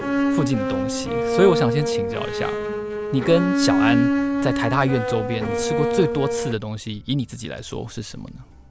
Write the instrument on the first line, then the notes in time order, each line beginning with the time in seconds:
double bass
0.00 C#4
0.51 C4
1.06 A#3
2.14 G#3
3.24 C#4
4.87 B3
5.42 A#3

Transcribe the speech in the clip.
附近的东西，所以我想先请教一下。你跟小安在台大医院周边，你吃过最多次的东西，以你自己来说是什么呢？